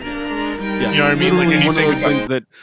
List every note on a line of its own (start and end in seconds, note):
0.00 0.29 A#3
0.00 0.58 D4
0.00 1.15 A#4
0.00 0.57 A#5
0.29 0.58 G#3
0.58 1.13 G3
0.58 1.43 D#4
0.58 1.16 G5
1.13 1.70 F3
1.13 1.72 F5
1.13 1.69 G#5
1.45 1.73 D4
1.69 1.99 G3
1.69 2.27 D#4
1.69 1.98 A#4
1.69 2.26 G5
1.98 2.27 G#3
1.98 2.26 C5